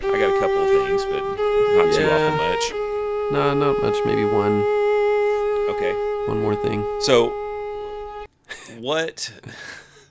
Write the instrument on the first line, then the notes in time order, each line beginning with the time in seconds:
violin
0.02 G4
1.36 G#4
2.03 A#4
2.71 G#4